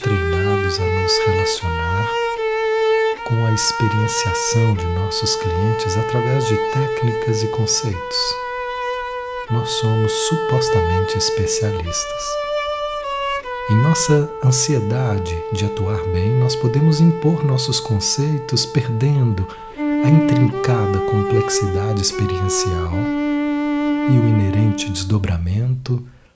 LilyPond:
\new Staff \with { instrumentName = "violin" } { \time 4/4 \tempo 4 = 76 g'4 a'4 ais'4 a'4 | ais'2 a'2~ | a'2 b'2 | a'2. d''4~ |
d''8 cis''8 b'4 a'2~ | a'1~ | a'4 d'4 g'2 | fis'4 d'2. | }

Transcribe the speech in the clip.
treinados a nos relacionar com a experienciação de nossos clientes através de técnicas e conceitos. Nós somos supostamente especialistas. Em nossa ansiedade de atuar bem, nós podemos impor nossos conceitos perdendo a intrincada complexidade experiencial e o inerente desdobramento